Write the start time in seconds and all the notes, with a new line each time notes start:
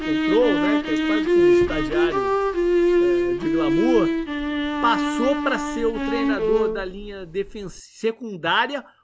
0.00 D#4
0.40 D4
0.84 D#4
1.25 F4
1.69 D#4
1.92 F4
2.10 G4
2.53 F4
3.41 E4
4.26 D4
5.94 C#4
6.38 A3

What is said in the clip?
control, né, que é quase que um estagiário é, de glamour. Passou para ser o treinador da linha secundária